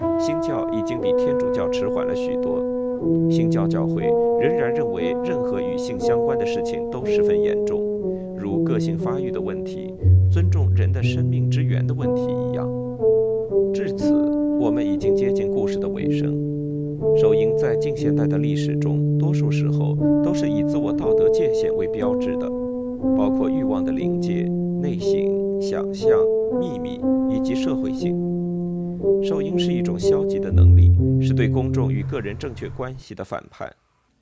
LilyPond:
\new Staff \with { instrumentName = "tuba" } { \time 4/4 \tempo 4 = 60 e'4 b2 e4 | ais4 b4 ais4 gis4 | fis8 e8 fis4 fis,4 b,4 | b4 a8 g8 d'4 g4 |
d4 a4 d2 | d'4 a4 b4 c'4 | f4 g4 a8 b8 c'4 | f4 g8 f8 g8 f,8 c4 | }